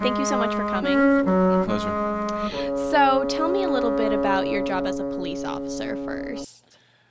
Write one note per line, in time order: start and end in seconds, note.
0.00 0.82 G#3
0.82 1.23 C#4
1.25 1.66 F#3
1.66 2.50 G#3
2.51 6.45 C#3